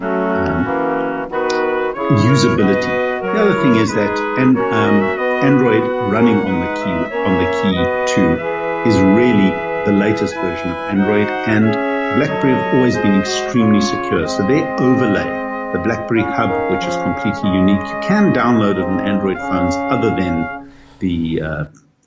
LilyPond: <<
  \new Staff \with { instrumentName = "trumpet" } { \time 4/4 \tempo 4 = 93 fis'2 b'4 cis''4 | dis''4 cis''4 b'4 cis''8 dis''16 e''16 | dis''8 b'8 fis''4. e''4. | dis''4 e''2. |
gis''4 fis''4 e''4 dis''4~ | dis''4 cis''4 dis''2~ | dis''4 f''2 dis''4~ | dis''2 f''2 | }
  \new Staff \with { instrumentName = "clarinet" } { \time 4/4 cis'2 fis'4 gis'8 ais'8 | b'4 ais'4 gis'4 fis'4~ | fis'2 b'4 cis''4 | b'1~ |
b'4 c''4 cis''2 | c''4 gis'2.~ | gis'1~ | gis'1 | }
  \new Staff \with { instrumentName = "saxophone" } { \time 4/4 a4 ais4 b4 e'4 | fis'4. e'8 dis'4 cis'4 | b4. cis'8 dis'4 cis'4 | fis'4 gis'2. |
e'4 fis'4 gis'4 a'4 | gis'8 fis'8 f'4 c'2~ | c'4 cis'2.~ | cis'4 c'4 cis'2 | }
  \new Staff \with { instrumentName = "bassoon" } { \time 4/4 fis4 e4 dis4 cis4 | b,4 fis4 gis4 ais4 | b4. ais8 gis4 ais4 | b4 e2. |
e'4 dis'4 cis'4 fis4 | gis4 cis4 gis2~ | gis4 cis8 dis8 f8 cis8 gis4~ | gis4 gis,4 cis2 | }
>>